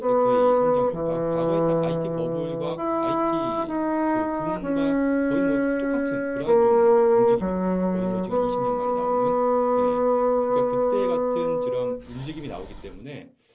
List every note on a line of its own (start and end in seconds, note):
0.00 0.92 B3
0.92 2.76 E3
2.76 3.67 E4
3.67 4.59 D#4
4.62 6.45 C#4
6.45 7.38 A#3
7.39 8.28 F#3
8.28 11.97 B3